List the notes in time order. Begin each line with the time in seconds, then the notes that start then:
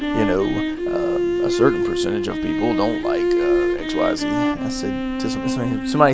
0.00 D4
0.38 D#4
0.77 F4
2.28 D#4
3.02 F4
3.79 D#4
4.19 D4
4.56 C4